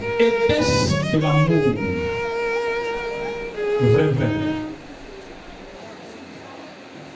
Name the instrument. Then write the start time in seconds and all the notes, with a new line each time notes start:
violin
0.00 A#4
0.57 B4
0.88 C#5
1.02 D#5
1.20 C#5
1.48 G#4
1.75 A#4
3.54 G#4
4.17 D#4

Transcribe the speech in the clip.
Était-ce de l'amour Vrai, vrai.